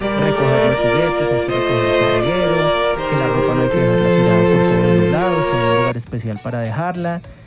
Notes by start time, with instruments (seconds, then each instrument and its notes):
0.00 cello G3, viola G4, violin A#4 D5
0.34 cello A3
0.74 cello A#3, viola F4
1.48 cello A3, violin C5 D#5
2.22 cello A#3, violin A#4 D5
2.96 cello D#3, viola G4, violin C5
3.69 cello F3, viola F4, violin A4
5.19 cello A#3, violin A#4 C#5